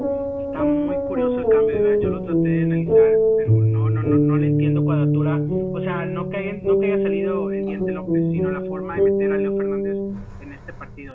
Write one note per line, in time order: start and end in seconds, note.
0.00 0.58 C#4
0.58 0.86 D4
0.86 1.14 C#4
1.14 1.43 B3
1.43 1.72 A3
1.73 2.02 G#3
2.02 2.28 F#3
2.28 2.86 E3
2.88 3.46 A3
3.46 4.03 A2
4.05 5.49 D3
5.49 6.64 F#3
6.64 7.79 G3
7.79 8.07 F#3
8.07 8.36 E3
8.36 8.94 F#3
8.95 10.11 G3